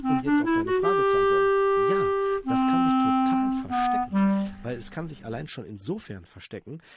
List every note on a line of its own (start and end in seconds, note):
0.00 0.20 C4
0.23 0.43 D4
0.43 0.63 E4
0.64 0.81 F#4
0.81 2.43 G4
2.43 3.65 C4
3.67 4.07 B3
4.08 4.49 G3